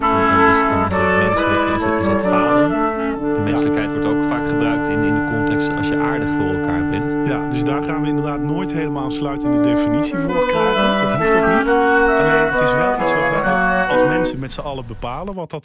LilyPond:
<<
  \new Staff \with { instrumentName = "flute" } { \time 4/4 \tempo 4 = 134 a'2 d''2 | cis''4 d''4 e''4 fis''4~ | fis''1~ | fis''1~ |
fis''1~ | fis''1 | e''2 fis''4 e''4 | dis''4 cis''2 b'4 | }
  \new Staff \with { instrumentName = "oboe" } { \time 4/4 e'2 a'4 b'4 | a'1~ | a'1~ | a'1~ |
a'1~ | a'2. b'4~ | b'4 a'8 g'8 fis'2~ | fis'4 gis'4 fis'2 | }
  \new Staff \with { instrumentName = "clarinet" } { \time 4/4 cis'2 fis'4 e'4~ | e'4 d'4. cis'8 d'4~ | d'1~ | d'1~ |
d'1~ | d'1~ | d'4 cis'2. | b4. ais16 gis16 ais4 dis'4 | }
  \new Staff \with { instrumentName = "bassoon" } { \time 4/4 a4. gis8 fis4 gis4 | a8 g8 fis8 d8 a4 d4~ | d1~ | d1~ |
d1~ | d4 d'4. cis'8 b8 a8 | g4 a4 ais2 | b4 e4 fis4 b,4 | }
>>